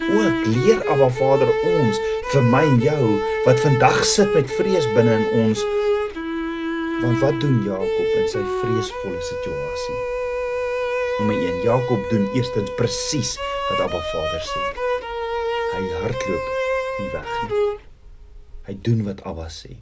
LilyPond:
\new Staff \with { instrumentName = "violin" } { \time 4/4 \tempo 4 = 108 e'4 fis'8 gis'8 a'2 | b'4 a'2~ a'8 gis'8 | a'2 gis'4 e'4~ | e'2 a'4 fis'4 |
b'1~ | b'1 | cis''4 dis''4 cis''8 b'8 ais'4~ | ais'4 c''2 ais'8 gis'8 | }